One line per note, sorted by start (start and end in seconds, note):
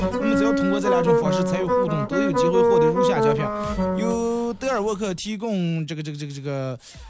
0.00 0.10 F#3
0.10 0.18 B3
0.18 0.81 C#4
0.83 1.04 B3
1.04 1.22 A#3
1.22 1.64 F#3
1.66 1.86 B3
1.86 2.07 G#3
2.10 2.31 C#4
2.32 2.51 B3
2.51 2.93 A#3
2.93 3.14 B3
3.14 3.35 A3
3.37 3.76 G#3
3.76 4.18 F#3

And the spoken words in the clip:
那么只要通过这两种方式参与互动，都有机会获得如下奖品：由德尔沃克提供这个这个这个这个。